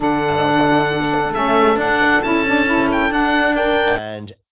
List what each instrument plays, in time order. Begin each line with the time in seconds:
0.00 cello D3, saxophone D4, horn A4, oboe F#5
1.33 cello A3, saxophone C#4, oboe E5
1.76 cello D4, saxophone D4, oboe F#5
2.22 cello C#4, saxophone E4, oboe A5
2.46 saxophone D4
2.66 saxophone E4
2.91 oboe G5
3.09 cello D4, saxophone D4, oboe F#5
3.55 horn A#4, oboe G5